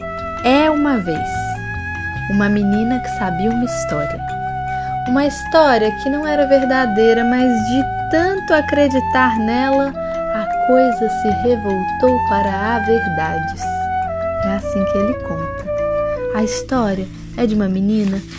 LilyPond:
\new Staff \with { instrumentName = "flute" } { \time 4/4 \tempo 4 = 115 e''2 fis''4 gis''4~ | gis''4 fis''2 e''4 | fis''2 gis''2 | fis''1 |
gis''4 a''4 gis''4 e''4 | f''4 fis''4 gis''4 a''4 | g''2 fis''4 e''4 | d''4 cis''4 d''4 b'4 | }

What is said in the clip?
é uma vez. Uma menina que sabia uma história. Uma história que não era verdadeira, mas de tanto acreditar nela, a coisa se revoltou para a verdades. É assim que ele conta. A história é de uma menina